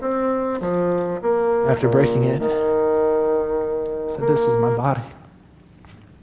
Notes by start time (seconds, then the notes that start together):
0.00 C4
0.60 F3
1.21 A#3
1.79 A#2
2.38 D#3
4.19 A#3